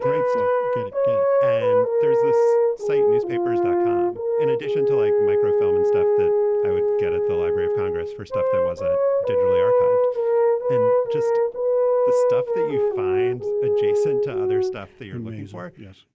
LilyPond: \new Staff \with { instrumentName = "horn" } { \time 4/4 \tempo 4 = 130 b'2 cis''4. b'8 | ais'2 gis'4 f'4~ | f'4 ais'4 gis'2~ | gis'1~ |
gis'2 c''4 cis''4 | b'2 ais'4 b'4 | ais'4 b'2 ais'8 gis'8 | fis'4 gis'2 fis'4 | }